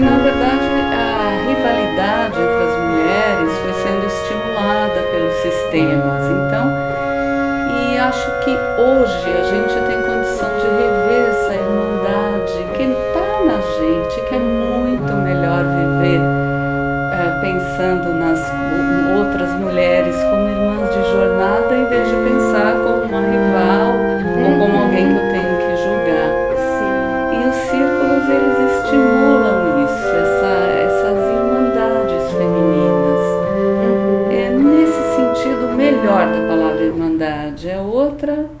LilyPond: <<
  \new Staff \with { instrumentName = "clarinet" } { \time 4/4 \tempo 4 = 52 cis''4 dis''4 f''4 dis''4~ | dis''4 f''2. | fis''4 f''4 dis''2~ | dis''4 f''2.~ |
f''4 dis''4 f''2 | g''4 gis''2 g''4 | f''2. e''4 | d''2 e''4 c''4 | }
  \new Staff \with { instrumentName = "horn" } { \time 4/4 gis'2 cis''2 | c''4 cis''2.~ | cis''2. c''4~ | c''4 cis''2.~ |
cis''4 dis''4 cis''4 c''4 | ais'4 gis'8 ais'8 c''2~ | c''8 b'8 c''4 d''4. c''8~ | c''2 b'4 a'4 | }
  \new Staff \with { instrumentName = "horn" } { \time 4/4 f'4 dis'4 ais'2 | gis'1 | fis'4 gis'4 ais'4 gis'4~ | gis'1~ |
gis'2 ais'4 f'4 | e'4 f'2 e'4 | f'8 g'8 a'4 g'2 | a'4 g'4 e'2 | }
  \new Staff \with { instrumentName = "double bass" } { \time 4/4 cis'4 c'4 ais8 gis8 fis4 | gis4 cis4 cis'4 b4 | ais4 gis4 fis4 gis4~ | gis4 cis2. |
cis'4 c'4 ais4 a4 | g4 f8 g8 gis8 ais8 c'4 | d'4 a4 b4 c'4 | f4 g4 gis4 a4 | }
>>